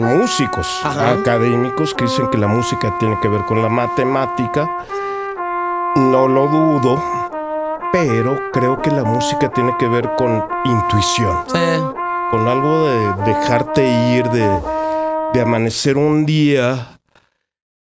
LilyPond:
\new Staff \with { instrumentName = "trombone" } { \time 4/4 \tempo 4 = 123 fis'2 g'2 | c'4 f'2.~ | f'2 g'4 f'4~ | f'2. dis'4 |
f'8 g'4 f'8 dis'8 d'4 f'8~ | f'8 dis'4 f'2 c'8~ | c'8 f'2~ f'8 d'4 | dis'4. d'8 dis'2 | }